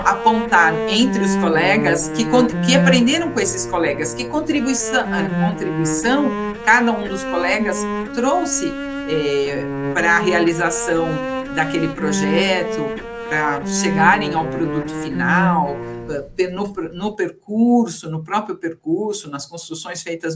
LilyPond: \new Staff \with { instrumentName = "cello" } { \time 4/4 \tempo 4 = 119 ais4 a4 g4 d4 | dis4 f4 ais,2~ | ais,4 ais8 a8 g8 f8 dis4 | gis4 ais4 c'4 gis4 |
cis'2~ cis'8. cis4 gis16~ | gis8. ais4 c'4 cis'4 g16~ | g8. a4 ais4~ ais16 g4 | d8 c8 d8 dis8 f4 ais,4 | }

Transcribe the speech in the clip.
apontar entre os colegas que, que aprenderam com esses colegas, que contribuição, ah, contribuição cada um dos colegas trouxe é, para a realização daquele projeto, para chegarem ao produto final, ah, no, no percurso, no próprio percurso, nas construções feitas